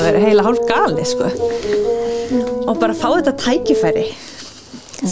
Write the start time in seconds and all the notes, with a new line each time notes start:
0.00 G#3
0.44 A#3
0.91 B3
1.38 A#3
1.62 G#3
1.84 A#3
2.31 B3
2.74 E4
2.98 D#4
3.18 C#4
3.45 B3
3.63 A3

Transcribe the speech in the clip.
og veru, heila hálf gali sko mm. og bara fá þetta tækifæri mm.